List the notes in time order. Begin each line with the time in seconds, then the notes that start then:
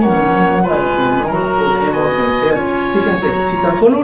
0.00 A#3 C#4 C#5 F#5
0.61 G#3 F4 B4
0.68 G#5
1.26 F#3 F#4 A#4 A#5
1.91 B3 D#5 G#5
2.52 C#4 F4 C#5
3.17 F#3 F#4 A#5
3.52 F4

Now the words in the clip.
enemigo al que no podemos vencer. Fíjense, si tan solo